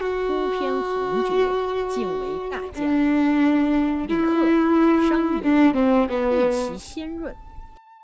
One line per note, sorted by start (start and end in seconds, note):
0.00 2.70 F#4
2.75 4.08 D4
4.08 5.42 E4
5.42 5.74 D4
5.74 6.07 C4
6.09 6.76 B3